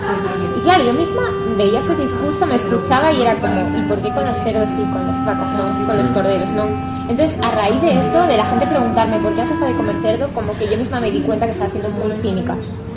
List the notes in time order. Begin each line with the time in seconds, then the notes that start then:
0.00 G4
3.40 D4
3.99 B3
4.50 C4
7.34 B3
7.64 A3
7.90 B3
9.08 E4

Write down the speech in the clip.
y claro, yo misma veía ese discurso, me escuchaba y era como ¿y por qué con los cerdos sí, con las vacas no? con los corderos no? entonces a raíz de eso, de la gente preguntarme ¿por qué has dejado de comer cerdo? como que yo misma me di cuenta que estaba siendo muy cínica